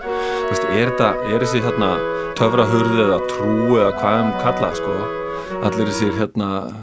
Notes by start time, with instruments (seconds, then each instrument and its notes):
0.00 bassoon A#3, clarinet F#4, oboe C#5, flute F#5
0.41 flute E5
0.80 bassoon B3, flute D#5
1.20 clarinet G#4, oboe B4
1.37 clarinet A4
1.57 bassoon E3, clarinet G#4, flute C#5
2.36 bassoon F#3, clarinet F#4, oboe A#4
3.14 bassoon B3, oboe B4, flute D#5
3.89 bassoon G#3, clarinet B3, flute E5
4.31 bassoon F#3, flute D#5
4.67 bassoon E3, clarinet G#4, flute C#5
5.45 bassoon F#3, clarinet F#4, oboe A#4
5.89 clarinet E4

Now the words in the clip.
Þú veist, er þetta, er þessi hérna töfrahurð eða trú eða hvað þeim kalla, sko? Allir þessir hérna